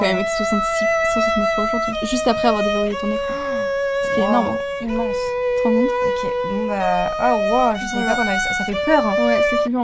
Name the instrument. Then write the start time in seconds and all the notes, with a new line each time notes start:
violin
0.00 E5
1.92 D#5
2.91 C#5
4.88 B4
6.79 D#5
7.74 F#5
8.72 D5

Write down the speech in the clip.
quand même été 66, 69 fois aujourd'hui. Juste après avoir déverrouillé ton écran. Ce qui est Wow, énorme. hein. Immense. Tu te rends compte Ok, bon bah. Ah, wow, je savais Voilà. pas qu'on avait ça. Ça fait peur. Hein. Ouais, c'est flippant.